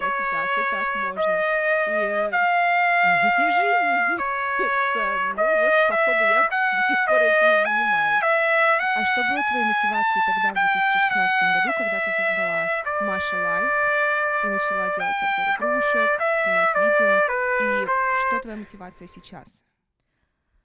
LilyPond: \new Staff \with { instrumentName = "trumpet" } { \time 4/4 \tempo 4 = 104 cis''2 dis''2 | f''2.~ f''16 cis''8.~ | cis''4~ cis''16 dis''4 e''4 fis''8.~ | fis''16 dis''4 gis''4 e''4 fis''8.~ |
fis''16 gis''4 a''4 g''4 fis''8.~ | fis''16 e''2 d''4.~ d''16~ | d''2 g''4 d''4 | e''4 d''4 b'4 c''4 | }